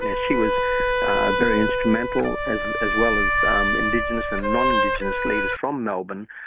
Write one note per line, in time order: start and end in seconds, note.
0.00 2.22 B4
2.23 4.42 D5
4.42 4.97 C5
5.01 5.56 B4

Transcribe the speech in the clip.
Now she was uh, very instrumental, as as well as um, Indigenous and non-Indigenous leaders from Melbourne,